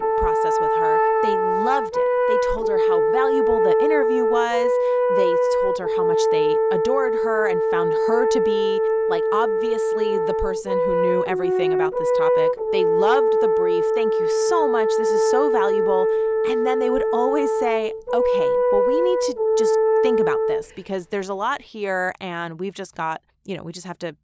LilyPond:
\new Staff \with { instrumentName = "horn" } { \time 4/4 \tempo 4 = 93 a'2. b'4 | a'2. b'4~ | b'4 a'2.~ | a'1~ |
a'8 b'4 fis'4 b'4 a'8~ | a'1~ | a'1 | b'2 a'2 | }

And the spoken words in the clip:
process with her. They loved it. They told her how valuable the interview was. They told her how much they adored her and found her to be, like, obviously the person who knew everything about this topic. They loved the brief. Thank you so much. This is so valuable. And then they would always say, okay, well, we need to just think about this because there's a lot here and we've just got, you know, we just have to